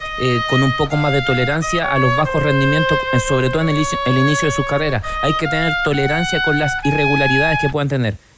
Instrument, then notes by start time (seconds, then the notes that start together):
oboe
0.00 D#5
0.90 F5
1.61 D#5
1.82 C#5
2.24 C5
3.59 C#5
5.02 D#5
5.43 F5
5.92 F#5
6.82 G#5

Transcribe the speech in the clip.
eh, con un poco más de tolerancia a los bajos rendimientos, en- sobre todo en el, el inicio de sus carreras. Hay que tener tolerancia con las irregularidades que puedan tener.